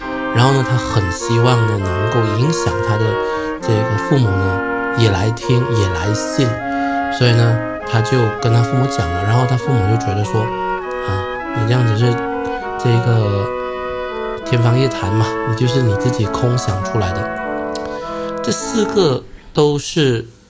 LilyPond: <<
  \new Staff \with { instrumentName = "flute" } { \time 4/4 \tempo 4 = 100 c''2 cis''4 dis''4 | cis''8 c''8 cis''4 c''4 ais'4~ | ais'4 cis''4 dis''4 f''4 | dis''4 gis''4 f''2 |
fis''4 ais''4 gis''2 | fis''2 dis''2 | e''4 cis''4 b'4 cis''4~ | cis''4 b'2 a'4 | }
  \new Staff \with { instrumentName = "oboe" } { \time 4/4 g'4. a'8 ais'4 c''4 | ais'2 a'4 f'4~ | f'4 ais'4. gis'4.~ | gis'4 c''4 cis''2~ |
cis''4 b'8 ais'8 dis''4 e''8 dis''8 | cis''8 b'8 ais'4 b'2~ | b'4 a'4 gis'8 fis'8 e'4 | fis'2 e'2 | }
  \new Staff \with { instrumentName = "clarinet" } { \time 4/4 dis'2 f'4 fis'8 f'8~ | f'4 fis'8 dis'8 c'8 cis'16 dis'16 cis'4~ | cis'4 f'4 dis'4 cis'4 | dis'4 gis'2. |
cis'4 fis'2 e'8 dis'8 | cis'4 fis'2. | e'2~ e'8 d'8 cis'8 b8 | a2 gis4 cis'4 | }
  \new Staff \with { instrumentName = "bassoon" } { \time 4/4 c4 c'4 ais4 a4 | ais4 dis4 f4 ais,4~ | ais,4 ais4 c'4 cis'4 | c'4 gis4 cis'4. b8 |
ais8 gis8 fis4 b4 cis'4 | ais4 gis8 fis8 b4. a8 | gis4 a4 e4 a8 gis8 | fis8 e8 d4 e4 a,4 | }
>>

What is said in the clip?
然后呢，他很希望呢能够影响他的这个父母呢也来听，也来信，所以呢。他就跟他父母讲了，然后他父母就觉得说，啊，你这样子是这个天方夜谭嘛，你就是你自己空想出来的。这四个都是